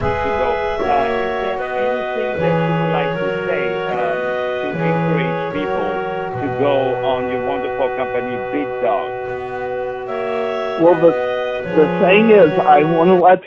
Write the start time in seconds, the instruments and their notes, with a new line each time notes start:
0.00 double bass G#3, saxophone G#4, clarinet B4 E5
0.78 double bass A#3, saxophone F#4, clarinet C#5
1.56 double bass B3, clarinet B4 D#5
2.37 double bass E3, saxophone G#4, clarinet C#5
3.14 double bass F#3, saxophone F#4, clarinet A#4
3.94 double bass B3, clarinet B4 D#5
4.73 double bass E3, saxophone G#4, clarinet C#5
5.51 double bass F#3, saxophone F#4, clarinet A#4
6.31 double bass B2, clarinet B4 D#5
9.27 double bass B3
10.06 double bass A#3, clarinet C#5 E5
10.83 double bass B3, clarinet B4 D#5
11.63 double bass F3, saxophone G#4, clarinet C#5
12.44 double bass F#3, saxophone F#4